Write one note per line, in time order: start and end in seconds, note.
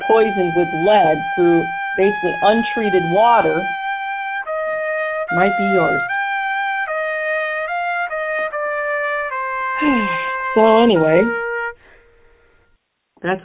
0.00 2.01 G5
2.01 2.82 G#5
2.83 4.45 G5
4.46 5.27 D#5
5.27 6.08 F5
6.08 6.87 G5
6.87 7.67 D#5
7.67 8.08 F5
8.09 8.50 D#5
8.51 9.31 D5
9.31 10.93 C5
10.94 11.75 A#4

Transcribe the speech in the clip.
poisoned with lead through basically untreated water might be yours. so anyway, that's